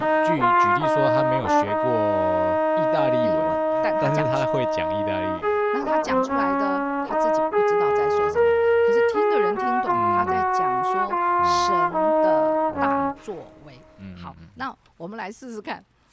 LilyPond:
\new Staff \with { instrumentName = "trombone" } { \time 4/4 \tempo 4 = 146 dis'4 f'4 dis'4. d'8 | dis'1~ | dis'1~ | dis'4~ dis'16 gis'4 dis'8 c'8 cis'8.~ |
cis'4~ cis'16 dis'4 gis'4.~ gis'16~ | gis'16 ais'2 gis'4 fis'8. | f'4 fis'2 f'4~ | f'4 dis'2 cis'4 | }